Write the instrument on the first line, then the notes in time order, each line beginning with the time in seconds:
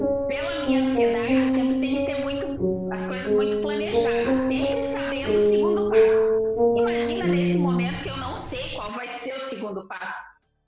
tuba
0.00 C#4
0.65 C4
0.95 A#3
1.27 C4
1.92 C#4
2.60 F#3
3.25 G#3
3.92 A#3
4.26 C4
4.59 C#4
5.26 G#3
5.90 A3
6.56 A#3
7.22 F3